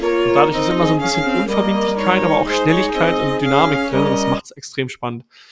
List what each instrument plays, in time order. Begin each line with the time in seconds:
0.00 bassoon A#3, viola F4, saxophone A#4, violin C#5
0.49 bassoon C4, viola D#4, violin D#5
0.75 saxophone G#4
0.99 bassoon C#4, viola C#4, violin F5
1.23 viola C4
1.46 bassoon G3, viola A#3, saxophone A#4, violin D#5
1.96 viola D#4, violin C#5
2.43 bassoon G#3, saxophone G#4, violin C5
2.67 violin C#5
2.92 bassoon C4, violin D#5
3.42 viola C#4, bassoon C#4, violin F5
3.89 bassoon G3, saxophone A#4, violin D#5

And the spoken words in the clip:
Und dadurch ist immer so ein bisschen Unverbindlichkeit, aber auch Schnelligkeit und Dynamik drin und das macht es extrem spannend.